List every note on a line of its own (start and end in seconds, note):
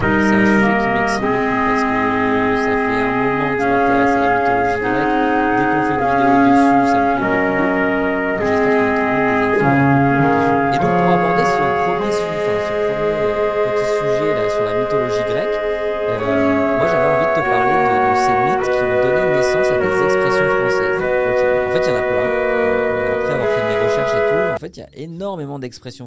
0.00 1.19 G3
0.00 0.60 D#4
0.00 1.21 A#4
0.00 3.57 D#5
0.60 1.20 A#3
1.20 3.60 G#3
1.20 3.58 C4
1.20 7.21 G#4
3.58 4.78 C#4
3.58 4.78 F5
4.78 5.98 C4
4.78 5.98 D#4
4.78 5.99 F#5
5.98 8.38 C#4
5.98 7.19 C#4
5.98 7.19 F5
7.19 8.39 F#3
7.19 8.39 A#4
7.19 9.59 D#5
8.39 9.60 G#3
8.39 9.56 C4
8.39 10.79 G#4
9.56 10.19 C#3
9.56 10.76 C#4
9.56 11.99 F5
10.19 10.79 D#3
10.79 11.40 F3
10.79 17.39 G#4
10.79 11.99 C#5
11.40 12.00 F#3
11.99 16.20 G#3
11.99 16.18 C5
11.99 16.19 D#5
16.18 16.81 C#4
16.18 18.58 C#5
16.18 17.41 E5
16.83 17.43 B3
17.41 18.62 A#3
17.41 23.39 F#4
17.41 18.61 F#5
18.59 19.81 B3
18.59 19.80 B4
18.59 19.79 D#5
19.79 21.01 F#3
19.79 21.00 A#4
19.79 20.98 C#5
20.99 22.22 B3
20.99 24.57 B4
20.99 23.39 D#5
22.22 23.38 A#3
23.38 24.57 G#3
23.38 24.57 G#4
23.38 24.57 E5